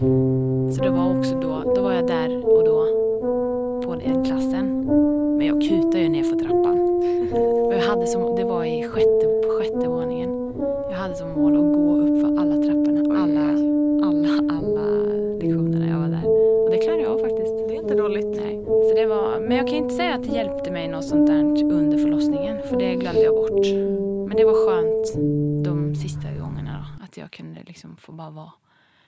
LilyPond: \new Staff \with { instrumentName = "tuba" } { \time 4/4 \tempo 4 = 74 c4 c'4 b4 a4 | b4 c'4 d'4 e'4 | f'4 ais2 a4 | b4 cis'4 d'2~ |
d'2 gis4 e4 | a2 gis4 a4 | b4 cis'4 d'4. cis'8 | b8 a8 g4 a4 d4 | }